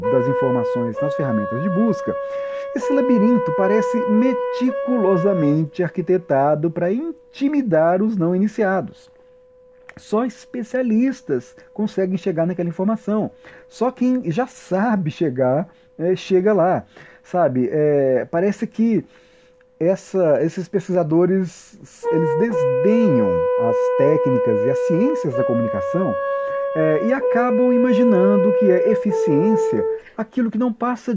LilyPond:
\new Staff \with { instrumentName = "horn" } { \time 4/4 \tempo 4 = 64 b'4 cis''2 b'4~ | b'4 cis''4 b'2~ | b'1~ | b'1~ |
b'1~ | b'2.~ b'8 ais'8 | b'2. cis''4~ | cis''4 b'2 a'4 | }